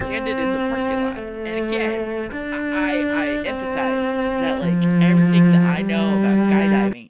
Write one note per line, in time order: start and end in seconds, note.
0.00 1.15 C4
1.15 2.30 A3
2.31 3.46 D4
3.46 4.61 C4
4.61 5.75 F3
5.75 6.90 G3